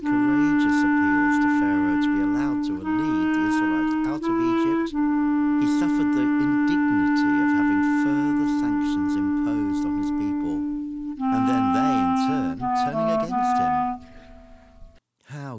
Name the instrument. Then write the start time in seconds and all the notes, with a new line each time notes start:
clarinet
0.00 D4
2.80 D#4
4.19 E4
4.89 D4
11.17 C4
12.57 B3
12.90 A3
13.28 B3